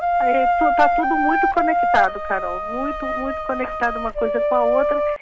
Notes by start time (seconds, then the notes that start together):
0.00 F5
1.02 G5
1.54 F5
2.05 D#5
4.14 D5